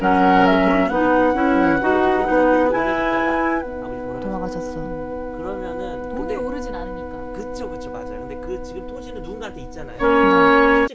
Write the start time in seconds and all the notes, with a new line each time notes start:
0.00 F#3 C#4 A#4 F#5
0.46 E5
0.88 B3 D#4 B4 F#5
1.34 C#4 E4
1.80 D#4 F#4
2.23 B3 D#4
2.70 E4 G#5
3.61 B3 D#4 F#5
9.98 A#3 C#4 C#5